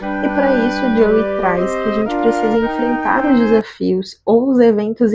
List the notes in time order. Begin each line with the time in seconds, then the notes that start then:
0.00 G3 D4 B4 G5
1.03 G4 D5
1.55 C4 C5 D#5
2.05 D4 F4 A#4 F5
2.58 D#4 G5
3.12 C4 C5
3.36 G#5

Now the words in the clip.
E para isso, Joey traz que a gente precisa enfrentar os desafios ou os eventos